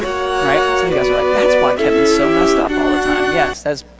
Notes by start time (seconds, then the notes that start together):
0.00 A#3 F#4 C#5 F#5
0.88 B3 B4 D5
1.76 C#4 E4 A4 E5
2.22 G4
2.67 D4 F#4 F#5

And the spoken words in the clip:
right? Some of you guys are like, that's why Kevin's so messed up all the time. Yes, that's